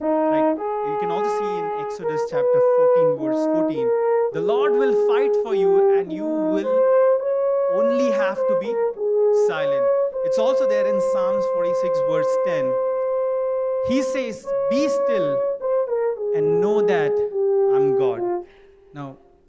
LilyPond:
\new Staff \with { instrumentName = "horn" } { \time 4/4 \tempo 4 = 104 dis'4 gis'2~ gis'8 ais'8 | b'4. dis'4 ais'4 gis'8~ | gis'4. g'4 dis'4 c''8~ | c''8 cis''2 c''8 ais'8 gis'8~ |
gis'8 cis''4 c''2~ c''8~ | c''1~ | c''4 cis''2 c''8 ais'8 | gis'2 g'4. f'8 | }